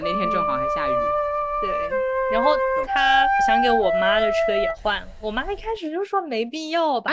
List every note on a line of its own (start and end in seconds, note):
0.00 1.90 D5
1.90 2.85 C5
2.86 3.81 G5
3.81 4.76 E5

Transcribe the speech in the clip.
那天正好还下雨。对。然后他想给我妈的车也换了，我妈一开始就说没必要吧。